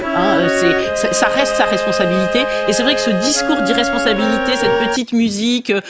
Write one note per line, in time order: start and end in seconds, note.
0.00 0.84 C#4
0.00 0.42 E4
0.00 0.82 C#5
0.00 0.42 E5
0.42 0.81 F#4
0.42 3.34 D#5
0.81 3.33 G#3
0.81 4.15 G#4
0.81 3.32 C5
3.33 4.15 C#4
3.33 4.97 C#5
3.33 4.17 F5
4.15 4.57 C4
4.15 4.97 A#4
4.15 4.97 G5
4.58 4.97 A#3